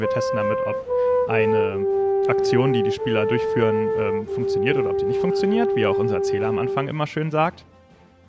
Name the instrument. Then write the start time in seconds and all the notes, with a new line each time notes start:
horn
0.00 C5
0.86 B4
1.28 A4
1.70 G4
2.97 A4
4.26 G4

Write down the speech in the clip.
Wir testen damit, ob eine Aktion, die die Spieler durchführen, ähm, funktioniert oder ob sie nicht funktioniert, wie auch unser Erzähler am Anfang immer schön sagt.